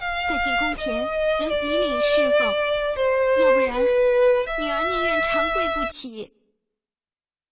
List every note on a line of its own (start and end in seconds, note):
0.00 0.74 F5
0.77 1.49 D#5
1.49 2.96 D5
2.96 3.70 C5
3.73 4.46 B4
4.46 5.92 E5